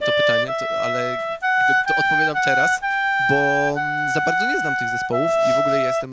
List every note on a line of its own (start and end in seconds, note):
0.00 0.46 D5
0.46 1.39 E5
1.41 1.85 F#5
1.85 2.32 G5
2.33 2.79 F#5
2.81 3.74 G5
3.74 5.11 F#5
5.11 6.04 E5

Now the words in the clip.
to pytanie, to, ale gdy, to odpowiadam teraz, bo za bardzo nie znam tych zespołów i w ogóle jestem